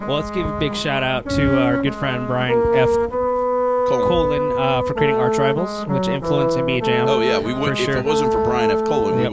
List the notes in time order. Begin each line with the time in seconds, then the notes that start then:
0.00 G#3
1.24 C#4
1.84 G#3
2.47 A#3
3.09 B3
4.94 A3
5.55 G#3
5.87 F#3
6.20 E3
6.79 A3
7.42 G#3
8.04 A3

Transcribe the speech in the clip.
Well, let's give a big shout out to our good friend Brian F. Colin. Colin uh, for creating Arch Rivals, which influenced NBA Jam. Oh yeah, we would. For If sure. it wasn't for Brian F. Colin, we Yep.